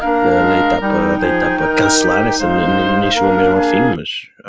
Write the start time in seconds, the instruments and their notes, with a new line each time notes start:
0.00 bassoon A#3, clarinet D4, oboe A#4, flute F5
0.39 bassoon G#3
0.80 bassoon G3, clarinet D#4, flute G5
1.20 bassoon F3, oboe G#4
1.60 bassoon D#3, oboe A#4
2.00 oboe G4
2.38 bassoon G#3, oboe C5, flute F5
3.13 bassoon A#3, clarinet D4, oboe A#4
3.56 oboe G#4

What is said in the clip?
da, da etapa, da etapa cancelada, essa nem, nem chegou mesmo ao fim, mas